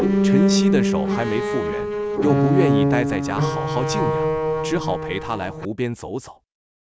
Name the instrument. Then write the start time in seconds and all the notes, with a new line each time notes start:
double bass
0.00 G3
1.11 G#3
2.24 C#3
3.38 D#3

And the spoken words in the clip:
：“晨曦的手还没复原，又不愿意待在家好好静养，只好陪他来湖边走走。”